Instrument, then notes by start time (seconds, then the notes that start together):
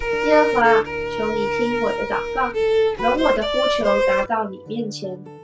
violin
0.00 A#4
0.63 A4
0.85 A#4
2.53 A4
2.98 B4
3.17 C5
3.41 D5
3.83 C5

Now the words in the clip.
耶和华，求你听我的祷告，容我的呼求达到你面前。